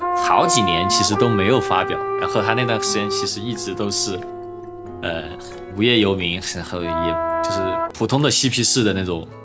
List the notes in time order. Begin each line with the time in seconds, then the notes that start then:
0.00 F4
1.14 G4
3.29 F4
6.81 E4